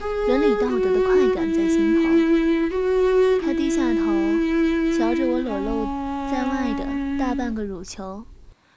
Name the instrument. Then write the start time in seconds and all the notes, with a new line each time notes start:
viola
0.00 G#4
0.69 F#4
1.37 E4
2.71 F#4
3.41 E4
5.47 C#4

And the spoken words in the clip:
伦理道德的快感在心头。他低下头，瞧着我裸露在外的大半个乳球。